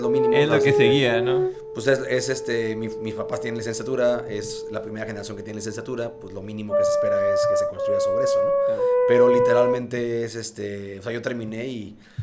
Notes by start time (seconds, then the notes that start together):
0.00 A4
0.48 G#4
1.02 F#4
1.52 A4
6.69 D5
7.75 C#5
8.77 B4